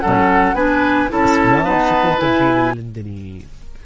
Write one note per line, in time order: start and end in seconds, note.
0.00 0.53 F#3
0.00 0.55 C#4
0.00 0.55 A4
0.00 0.55 F#5
0.53 1.08 B3
0.53 1.08 D4
0.53 1.09 B4
0.53 1.09 G#5
1.08 1.66 C#4
1.08 1.63 E4
1.08 1.64 A4
1.08 2.19 A5
1.64 2.16 B3
1.64 2.20 D#4
1.64 2.73 B4
2.16 2.70 E4
2.16 2.74 E4
2.16 2.74 G#5